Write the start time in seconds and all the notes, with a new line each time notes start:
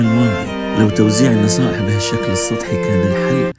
0.00 A3 C4 C5 F5
0.45 G3 A#4 D#5
0.87 F3 F4 A4 D5
1.33 D#5
1.76 A#3 A#4 D5
2.64 F3 A4 C5
3.09 D#4 G4